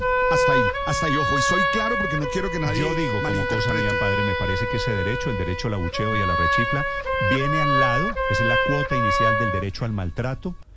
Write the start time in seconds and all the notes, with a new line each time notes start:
0.00 B4
0.73 C#5
2.22 B4
5.92 C#5
7.04 C5
7.38 C#5
8.15 C5
8.89 C#5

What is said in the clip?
ahí, hasta ahí, hasta ahí. Ojo, y soy claro porque no quiero que nadie Yo digo, como cosa mía, padre, me parece que ese derecho, el derecho al abucheo y a la rechifla, viene al lado, esa es la cuota inicial del derecho al maltrato